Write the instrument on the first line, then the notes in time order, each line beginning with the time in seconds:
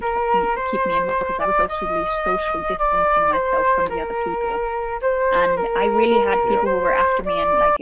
flute
0.01 A#4
0.56 C5
1.39 D5
1.68 D#5
2.78 D5
3.32 C5
3.89 A#4
5.01 C5
5.56 A#4
6.65 C5
7.25 D5